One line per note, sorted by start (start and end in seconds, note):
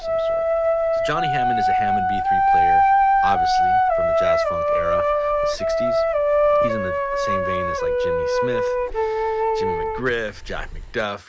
0.00 1.11 E5
1.12 2.23 F#5
2.23 3.34 G5
3.34 3.89 F#5
3.89 4.44 E5
4.44 5.55 D5
5.58 6.13 E5
6.13 6.68 D5
6.68 7.78 C#5
7.78 8.89 B4
8.93 10.04 A4